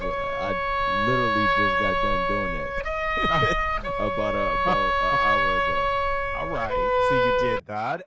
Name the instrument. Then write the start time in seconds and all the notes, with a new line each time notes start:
oboe
0.00 C#5
2.84 D#5
3.83 C#5
6.69 B4